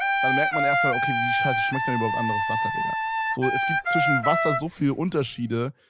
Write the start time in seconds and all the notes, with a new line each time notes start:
0.00 G5
0.52 F5
0.92 G5
1.72 A5
3.41 G5
3.85 F5
4.22 E5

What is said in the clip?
dann merkt man erstmal, okay, wie scheiße schmeckt denn überhaupt anderes Wasser, Digga? So, es gibt zwischen Wasser so viele Unterschiede.